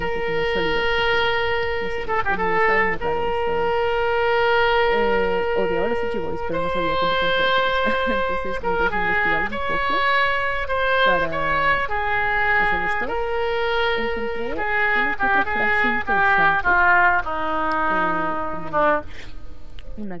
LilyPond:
\new Staff \with { instrumentName = "oboe" } { \time 4/4 \tempo 4 = 101 ais'2.~ ais'8 a'16 g'16 | a'4 ais'2.~ | ais'2. c''4~ | c''2~ c''8 ais'8 gis'4 |
cis''2 c''4 cis''4 | gis'2 ais'2~ | ais'8 gis'4 g'8 gis'4 g'4 | f'4 dis'2~ dis'8 d'8 | }